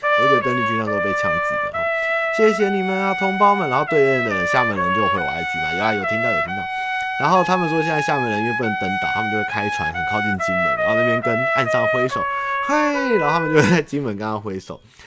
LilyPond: \new Staff \with { instrumentName = "trumpet" } { \time 4/4 \tempo 4 = 139 d''4 cis''4 d''2 | e''2 fis''2~ | fis''4 e''4 d''4 cis''4 | fis''2 e''4 fis''4~ |
fis''4 gis''2. | fis''2 gis''4 fis''4 | e''4 dis''4 e''4 dis''4 | cis''2 b'2 | }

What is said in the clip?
我就觉得邓丽君那时候被枪指的哦，谢谢你们啊，同胞们。然后对面的厦门人就回我 IG 嘛，有啊，有听到，有听到。然后他们说，现在厦门人因为不能登岛，他们就会开船很靠近金门，然后那边跟岸上挥手，嘿，然后他们就会在金门跟他挥手，